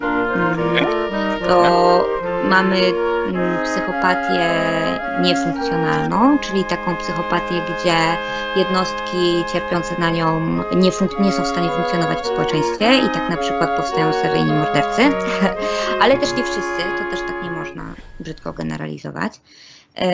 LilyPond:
<<
  \new Staff \with { instrumentName = "flute" } { \time 4/4 \tempo 4 = 108 ais'8 c''8 d''4 dis''8 d''8 c''4~ | c''4 cis''4 dis''4 f''4 | dis''4 f''4 g''4 gis''4~ | gis''1~ |
gis''2. dis''4 | f''2 fis''8 ais''8 gis''4 | f''4 fis''4 f''4 dis''4~ | dis''4 cis''2. | }
  \new Staff \with { instrumentName = "oboe" } { \time 4/4 f'4 ais'2. | a'4 ais'4 gis'2~ | gis'2 ais'4 c''4~ | c''1~ |
c''1 | cis''2. dis''4 | cis''1 | c''4 gis'2. | }
  \new Staff \with { instrumentName = "clarinet" } { \time 4/4 d'8 dis'8 f'4 dis'8 f'8 g'4 | f'2 dis'4 cis'4 | gis4 cis'2 dis'4~ | dis'1~ |
dis'2. gis'4~ | gis'2 fis'8 f'8 dis'4 | gis'4 fis'4 gis'4 ais'4 | gis'8 fis'8 f'2. | }
  \new Staff \with { instrumentName = "bassoon" } { \time 4/4 ais,4 ais8 a8 g8 f8 dis4 | f4 ais4 c'4 cis'4 | c'4 cis'4 ais4 gis4~ | gis1~ |
gis1 | cis'4 b4 ais4 c'4 | cis'4 ais4 gis4 fis4 | gis4 cis2. | }
>>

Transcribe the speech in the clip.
Mm, Ciekawe. To mamy mm, psychopatię niefunkcjonalną, czyli taką psychopatię, gdzie jednostki cierpiące na nią nie, nie są w stanie funkcjonować w społeczeństwie i tak na przykład powstają seryjni mordercy, ale też nie wszyscy, to też tak nie można brzydko generalizować.